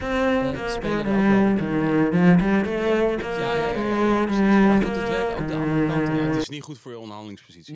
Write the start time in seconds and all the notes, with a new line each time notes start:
0.00 C4
0.55 A#3
0.82 G#3
1.04 G3
1.59 D#3
2.12 F3
2.40 G3
2.64 A3
3.22 A#3
3.75 G#3
4.28 G3
4.83 A#3
5.38 D#3